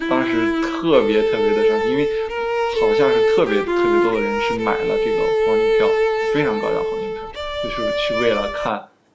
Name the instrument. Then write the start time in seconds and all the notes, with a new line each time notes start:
violin
0.00 E4
0.92 A4
2.29 A#4
2.74 A4
3.45 G4
3.66 F4
4.14 A#4
4.58 A4
7.34 D5